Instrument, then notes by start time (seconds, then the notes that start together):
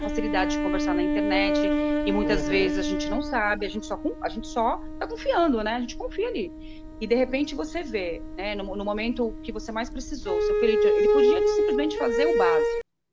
viola
0.00 D4
3.39 D#4
10.26 G#4
11.96 A#4